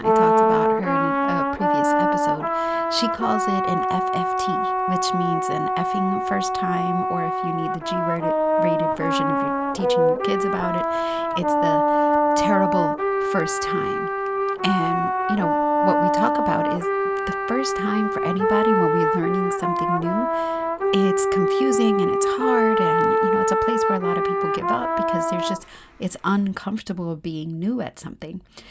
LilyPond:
\new Staff \with { instrumentName = "trombone" } { \time 4/4 \tempo 4 = 75 a4 cis'4 d'4 e'4 | fis'1~ | fis'4.~ fis'16 e'8 dis'4 cis'8.~ | cis'16 b8 g'8 e'4 d'4.~ d'16~ |
d'16 g'2 fis'4 d'8.~ | d'4 g'2 a'4 | g'8 f'8 e'4 g'2 | a'2 g'8. f'16 e'4 | }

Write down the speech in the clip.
I talked about her in a, a, previous episode. She calls it an FFT, which means an effing first time, or if you need the G rated rated version, if you're teaching your kids about it, it's the terrible first time. And, you know, what we talk about is the first time for anybody when we're learning something new, it's confusing and it's hard. And, you know, it's a place where a lot of people give up because there's just, it's uncomfortable being new at something.